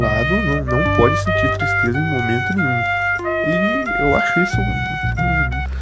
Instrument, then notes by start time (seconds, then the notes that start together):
trumpet
0.00 D#5
0.67 D5
1.25 D#5
1.59 F5
1.93 F#5
2.57 F5
3.23 D#5
3.85 F5
4.50 F#5
5.16 F5
5.51 F#5